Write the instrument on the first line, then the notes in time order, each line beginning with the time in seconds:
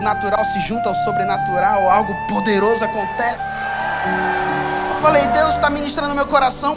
flute
0.00 G5
0.72 F5
1.35 G5
2.01 A5
3.36 G5
5.04 F5